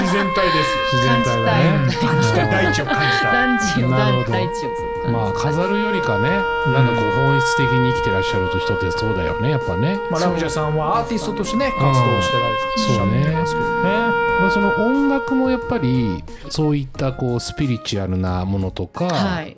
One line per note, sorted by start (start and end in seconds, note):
0.00 1.90 C5
1.93 2.37 A#4
2.37 2.84 G#4
2.85 3.80 G4
3.81 4.28 C5
4.29 11.43 A#4
11.45 13.32 C5
13.32 16.18 A#4